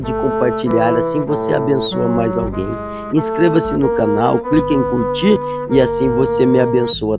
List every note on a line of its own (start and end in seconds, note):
0.03 0.64 A3
0.64 1.26 E3
1.26 1.89 A2
1.90 2.51 F#3
2.51 3.14 G#3
3.15 3.78 A3
3.81 4.42 A#3
4.42 5.68 B3
5.68 6.93 A#3